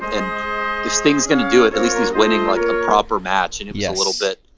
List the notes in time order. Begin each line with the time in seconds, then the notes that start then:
0.00 G#3 G#4 C5 D#5
1.24 C#4 C#5
1.31 F5
1.70 C4 F4 A#4 C#5
1.93 A#3
2.11 A3 F4 C5 D#5
2.55 A#3 A#4 C#5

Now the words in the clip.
And if Sting's going to do it, at least he's winning like a proper match, and it was Yes. a little bit.